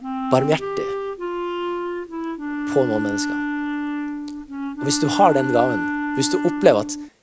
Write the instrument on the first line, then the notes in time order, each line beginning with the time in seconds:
clarinet
0.00 C4
0.58 G4
1.17 F4
2.08 E4
2.37 D4
4.47 C#4
4.75 D4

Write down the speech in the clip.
barmhjertig på noen mennesker. Og Hvis du har den gaven, hvis du opplever at